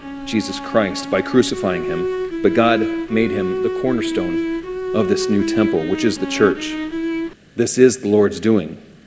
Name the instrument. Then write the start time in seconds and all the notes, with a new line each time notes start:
viola
0.00 C#4
1.52 F#4
2.30 E4
3.08 F#4
3.85 E4
4.63 F#4
5.38 E4
5.75 D#4
6.16 C#4
6.55 D#4
6.90 E4